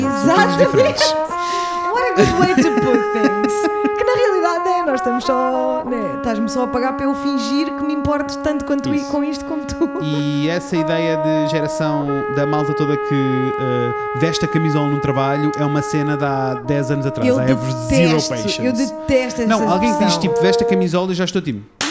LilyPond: \new Staff \with { instrumentName = "trombone" } { \time 4/4 \tempo 4 = 92 cis'4. dis'8 f'4 fis'4 | gis'2. f'8 fis'8 | f'8 dis'8 cis'2.~ | cis'1~ |
cis'8 dis'2 gis'4.~ | gis'1~ | gis'4. dis'2~ dis'8~ | dis'2 d'4 ais4 | }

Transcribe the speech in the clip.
Exatamente. What a good way to put things. Que na realidade é, nós estamos só. Né, Estás-me só a pagar para eu fingir que me importo tanto quanto Isso. com isto como tu. E essa ideia de geração da malta toda que uh, veste a camisola num trabalho é uma cena de há 10 anos atrás. Eu I have zero detesto, patience. eu detesto essa Não, alguém que diz tipo veste a camisola e já estou tipo.